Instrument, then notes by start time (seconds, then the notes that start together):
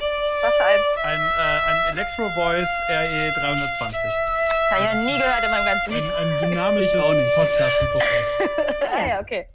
violin
0.00 D5
0.96 E5
1.95 F5
3.92 E5
4.89 F5
5.90 D5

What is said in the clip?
Was für eins? Ein, äh, ein Electro Voice RE 320. Hab ich noch nie gehört in meinem ganzen Leben. Ein, ein dynamisches Ich auch nicht. Podcast-Mikrofon. Ah ja, okay.